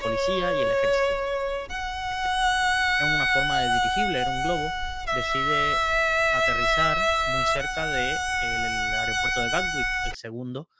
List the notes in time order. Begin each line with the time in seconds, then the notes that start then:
0.00 C#5
1.68 F#5
5.06 E5
7.59 F#5